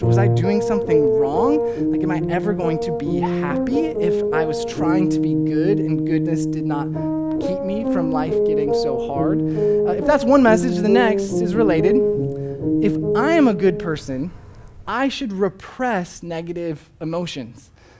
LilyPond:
\new Staff \with { instrumentName = "tuba" } { \time 4/4 \tempo 4 = 138 ais,4 ais4 a4 ais4 | dis4 f4 ais4 f4 | c'8 ais8 gis4 ais4 dis4~ | dis1 |
dis'4 cis'4 c'4 gis4 | ais4 dis4 gis4 cis'4 | f4 g4 f8 dis8 gis4 | cis4 dis4 gis2 | }